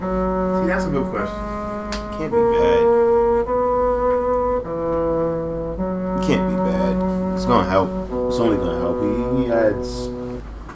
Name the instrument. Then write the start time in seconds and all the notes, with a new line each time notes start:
bassoon
0.00 F#3
1.16 G#3
2.30 A#3
3.45 B3
4.63 E3
5.76 F#3
8.07 B2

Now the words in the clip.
See, that's a good question. Can't be bad. It can't be bad. It's gonna help. It's only gonna help. He he adds